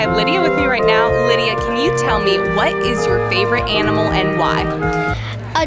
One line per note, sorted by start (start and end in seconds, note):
0.00 0.39 F3
0.00 0.74 C4
0.00 0.37 A4
0.00 0.77 F5
0.39 0.76 G3
0.39 0.76 B4
0.76 1.50 A3
0.76 2.21 F4
0.76 1.48 C5
0.76 1.46 D#5
1.46 2.22 A#3
1.46 5.14 A#4
1.46 3.66 D5
2.21 2.96 G3
2.21 2.95 G4
2.95 3.69 A#3
2.95 3.32 G#4
3.34 3.71 F4
3.68 5.14 D#3
3.68 4.78 G4
3.68 4.77 D#5
4.78 5.14 G#4
4.78 5.14 F5